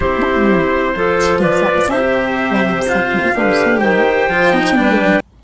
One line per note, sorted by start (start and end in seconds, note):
0.00 0.95 C4
0.00 0.94 E4
0.00 0.93 G4
0.00 1.41 C5
0.95 1.88 F3
0.95 1.91 F4
0.95 1.40 A4
1.40 1.88 B4
1.40 1.89 D5
1.88 3.31 C3
1.88 2.86 G4
1.88 3.33 C5
1.88 2.85 E5
2.87 3.35 F4
2.87 3.79 F5
3.34 3.81 D3
3.34 4.30 G4
3.34 3.78 B4
3.78 4.28 D#3
3.78 4.74 C5
3.78 5.20 G5
4.28 4.75 F3
4.28 4.53 F4
4.53 4.75 D#4
4.75 5.20 G3
4.75 5.20 D4
4.75 5.20 B4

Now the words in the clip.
bốc mùi, chỉ để dọn rác và làm sạch những dòng sông ấy? Sao trên đời